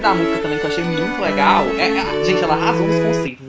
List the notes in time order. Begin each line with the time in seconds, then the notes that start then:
0.00 C#4 E4 A4 E5
0.42 D4 F#5
0.82 B3 B4
1.23 G3 E5
1.61 A3 C#4 A4
2.04 D3 F#4 D5
2.46 E3 E4 B4
2.87 G#4